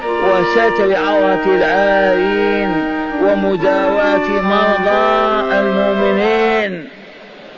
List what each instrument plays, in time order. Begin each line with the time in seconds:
0.00 bassoon A#3, clarinet F4, oboe D5, flute A#5
0.88 bassoon D#3, clarinet D#4, oboe A#4, flute G5
2.67 bassoon D#4
3.09 bassoon D4
3.52 bassoon C#4, clarinet E4, oboe A4, flute A5
3.96 bassoon D4, clarinet F#4, oboe D5
4.42 bassoon G3, clarinet G4, flute G5
4.66 clarinet F#4
4.86 bassoon B3, clarinet G4
5.29 bassoon C4, oboe C5, flute E5
5.96 bassoon B3
6.17 bassoon A3, clarinet A4, flute F#5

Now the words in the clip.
وستر عورة العارين ومداواة مرضى المؤمنين